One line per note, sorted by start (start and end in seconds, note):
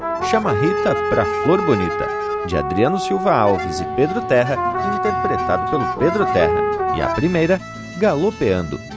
0.00 0.20 E4
0.20 0.41 F#4
0.46 2.50 G#4
2.50 4.54 F#4
4.54 4.73 F4
4.73 5.97 F#4
5.99 6.19 E4
6.19 6.39 F#4
6.39 6.78 G#4
6.78 6.99 F#4
6.99 7.20 E4